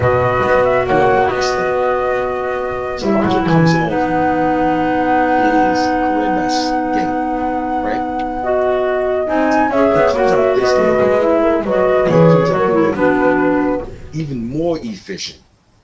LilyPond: <<
  \new Staff \with { instrumentName = "flute" } { \time 4/4 \tempo 4 = 139 dis''4. e''8 fis''4 dis''4~ | dis''2. e''8 fis''8 | gis''4 fis''2.~ | fis''1~ |
fis''1~ | fis''4. gis''4 e''4 fis''8 | e''8 dis''4. e''4 dis''4 | cis''2 b'2 | }
  \new Staff \with { instrumentName = "horn" } { \time 4/4 b'2 cis''4 b'4~ | b'1~ | b'1~ | b'1~ |
b'2.~ b'8 dis''8~ | dis''2~ dis''8 cis''4.~ | cis''8 b'2 ais'8 b'4~ | b'4 ais'4 fis'2 | }
  \new Staff \with { instrumentName = "clarinet" } { \time 4/4 fis'1~ | fis'2. e'4~ | e'4 dis'2.~ | dis'1~ |
dis'2.~ dis'8 fis'8~ | fis'4. dis'4 gis'4 fis'8~ | fis'2 e'4 fis'4 | gis'4 fis'8 e'8 d'2 | }
  \new Staff \with { instrumentName = "double bass" } { \time 4/4 b,4 b4 ais4 b4~ | b2. g8 fis8 | e4 b2.~ | b1~ |
b1~ | b4. c'4 cis'8 b8 ais8~ | ais8 b8 a8 gis4. fis4 | e4 fis4 b2 | }
>>